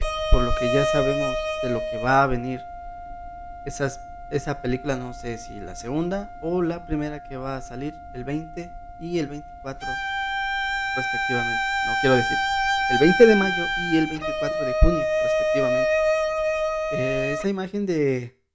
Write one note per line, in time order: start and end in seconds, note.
0.01 2.18 D#5
2.18 9.80 F5
9.80 14.17 G5
14.21 17.44 D#5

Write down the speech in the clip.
por lo que ya sabemos de lo que va a venir. esa película no sé si la segunda o la primera que va a salir el 20 y el 24 respectivamente. No quiero decir el 20 de mayo y el 24 de junio respectivamente. Eh, esa imagen de